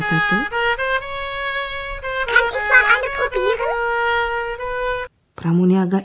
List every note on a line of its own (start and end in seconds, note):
0.00 0.50 G#4
0.51 0.76 A#4
0.77 1.00 C5
1.00 2.02 C#5
2.02 2.26 C5
2.26 2.51 A#4
2.53 3.03 G#4
3.04 3.29 C#5
3.31 3.56 B4
3.57 4.58 A#4
4.58 5.07 B4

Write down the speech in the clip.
satu? Kann ich mal eine probieren? Pramuniaga